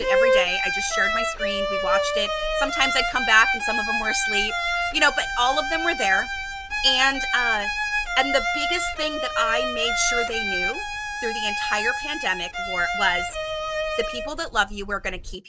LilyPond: \new Staff \with { instrumentName = "violin" } { \time 4/4 \tempo 4 = 134 c''4 g''4 e''4 d''4~ | d''4 dis''4 f''4 g''4 | gis''4 g''4 f''4 g''4~ | g''2. gis''4 |
g''4 gis''4 f''2 | dis''2 f''4 g''4 | gis''1 | f''4.~ f''16 dis''2~ dis''16 | }